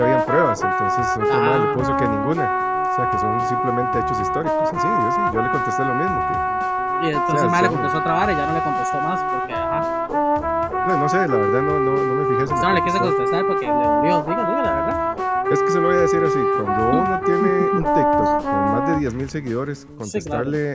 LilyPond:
\new Staff \with { instrumentName = "trombone" } { \time 4/4 \tempo 4 = 101 dis'8 e'8 fis'4 gis'4 cis'4 | fis'2.~ fis'8 dis'8 | f'4 fis'2. | f'4 fis'2. |
e'4 d'8 e'8 fis'4 g'4~ | g'4 f'4 g'4 d'4 | e'4. fis'8 g'2 | fis'4 g'4 d'4 cis'4 | }